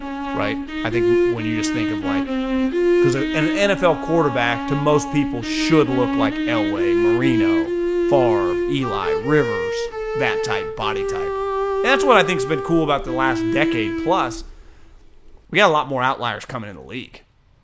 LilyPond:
\new Staff \with { instrumentName = "viola" } { \time 4/4 \tempo 4 = 133 cis'4. dis'8 f'4 dis'4~ | dis'8 cis'8 c'4 f'4 dis'4 | cis'1 | dis'4 cis'4 dis'4 f'4 |
e'4 f'2~ f'8 g'8 | a'8 ais'4. a'2 | g'1~ | g'4 e'2. | }